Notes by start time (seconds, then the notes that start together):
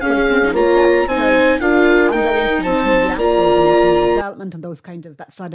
0.00 C#4 G#4 F5
0.29 C4
0.43 D#4
0.52 A#3 F4 C#5 A#5
1.06 C4 D#4 C5 G#5
1.60 D4 F4 A#4 F5
2.11 D#4 G5
2.62 C4 C5 A5
3.16 A#3 F4 D5 A#5